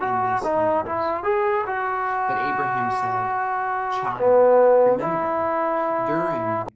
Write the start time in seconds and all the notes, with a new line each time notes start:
0.00 F#4
0.44 D#4
0.86 E4
1.23 G#4
1.66 F#4
4.17 B3
4.99 E4